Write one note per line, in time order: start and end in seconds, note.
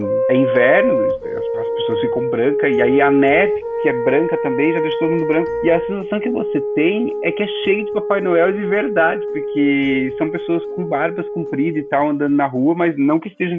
0.00 1.20 C5
1.22 2.41 A#4
2.41 3.61 G#4
3.61 5.99 A#4
5.99 11.99 G#4